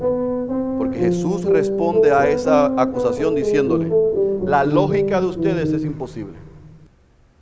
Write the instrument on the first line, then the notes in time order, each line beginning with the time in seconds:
tuba
0.00 B3
0.48 C4
0.98 F3
1.44 G3
1.92 A3
2.20 B3
2.44 C4
2.93 B3
3.18 A3
3.40 G#3
3.67 E3
3.89 A3
4.15 G3
4.40 F#3
4.63 D3
4.89 G3
5.13 F#3
5.36 E3
5.59 D#3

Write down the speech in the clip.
Porque Jesús responde a esa acusación diciéndole, la lógica de ustedes es imposible.